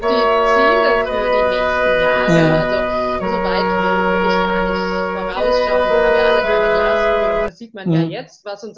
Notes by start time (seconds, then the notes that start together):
0.00 A#3 F#4 C#5 E5
1.04 B3 B4 D#5
2.13 B2
3.19 F#3 A#4 C#5
5.34 B3 B4 D#5
5.88 A#3
6.40 G#3 G#4 E5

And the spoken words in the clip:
die Ziele für die nächsten Jahre? Ja. Also so weit will, will ich gar nicht vorausschauen. Wir haben ja alle keine Glaskugel und das sieht man ja, ja jetzt, was uns